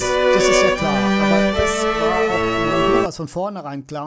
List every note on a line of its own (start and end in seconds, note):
0.00 0.78 B3
0.00 0.76 F#4
0.00 0.39 B4
0.00 0.74 D5
0.39 0.75 C#5
0.74 1.53 G3
0.74 1.52 B4
0.74 2.29 D5
0.74 1.51 G5
1.52 2.29 A3
1.52 2.67 A4
1.52 3.06 E5
2.29 3.06 A2
2.29 3.06 C#5
2.69 3.06 G4